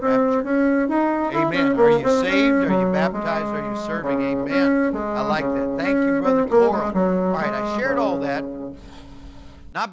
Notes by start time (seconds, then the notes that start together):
0.00 C4
0.44 C#4
0.88 D#4
1.32 E4
1.52 C#4
1.76 A#3
2.03 C4
2.27 C#4
2.67 F#3
3.12 G#3
4.02 C#3
4.48 C#4
4.92 G#3
5.36 C#3
5.81 C#4
6.23 C4
6.50 A#3
6.70 G#3
6.93 F#3
7.39 G#3
7.82 C#3